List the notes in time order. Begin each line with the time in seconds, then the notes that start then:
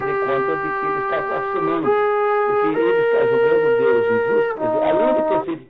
0.00 G4
1.83 G#4
2.74 A#4
4.56 D#4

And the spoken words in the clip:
dê conta de que ele está blasfemando. Porque ele está julgando Deus injusto, quer dizer, além de ter feito